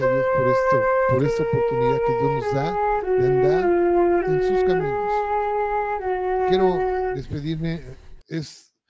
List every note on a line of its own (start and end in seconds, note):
0.00 1.20 C5
1.23 2.41 A#4
2.41 3.01 G#4
3.02 3.61 F#4
3.61 4.21 F4
4.21 4.79 F#4
4.79 5.99 G#4
5.99 7.19 F#4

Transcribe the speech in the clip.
a Dios por esto, por esta oportunidad que Dios nos da de andar en sus caminos. Quiero despedirme. Es,